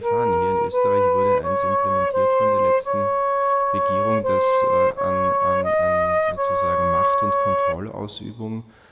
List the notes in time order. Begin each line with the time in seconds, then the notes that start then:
0.00 A#4
0.71 B4
1.41 C#5
2.11 C5
2.82 C#5
4.22 C5
4.94 C#5
5.63 D#5
6.34 C#5